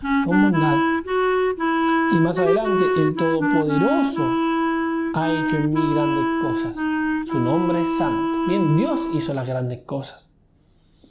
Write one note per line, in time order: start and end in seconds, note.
0.02 0.28 C#4
0.28 0.51 D4
0.51 1.03 E4
1.03 1.55 F#4
1.56 2.33 E4
2.33 2.45 F#4
2.45 2.58 G4
2.61 3.12 F#4
3.13 3.37 E4
3.37 3.63 D4
3.64 4.12 C#4
4.12 5.15 E4
5.16 5.68 D#4
5.72 6.72 E4
6.72 7.24 D#4
7.26 9.32 E4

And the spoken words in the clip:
con bondad. Y más adelante, el Todopoderoso ha hecho en mí grandes cosas. Su nombre es santo. Bien, Dios hizo las grandes cosas.